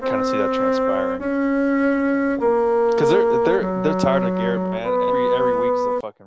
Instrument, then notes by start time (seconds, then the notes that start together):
bassoon
0.00 C4
1.19 C#4
2.39 A#3
3.59 F#3
4.83 B3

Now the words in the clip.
kind of see that transpiring because they're they're they're tired of Garrett, man. Every every week is a fucking